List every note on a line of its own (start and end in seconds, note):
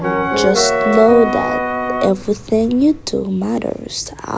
0.00 0.28 F#3
0.00 0.53 C#4
0.00 0.28 A#4
0.00 0.55 F#5
0.29 0.52 G#3
0.29 0.55 C5
0.52 1.04 A#3
0.52 2.13 F#4
0.52 1.07 C#5
0.52 1.07 E5
1.07 2.14 B3
1.07 2.12 B4
1.07 2.12 D#5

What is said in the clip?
just know that everything you do matters.